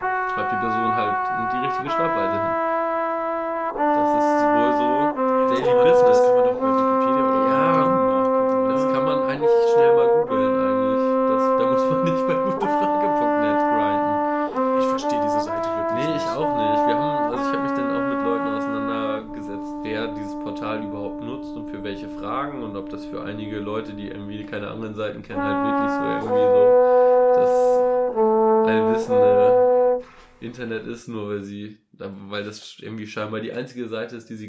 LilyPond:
\new Staff \with { instrumentName = "trombone" } { \time 4/4 \tempo 4 = 64 fis'2 e'2 | d'4. c'8 b4 c'4~ | c'2 ais4 c'4~ | c'4. d'2 c'8 |
d'8 e'4 d'4 cis'4.~ | cis'8 d'2.~ d'8~ | d'2. cis'4 | b2 a4 b4 | }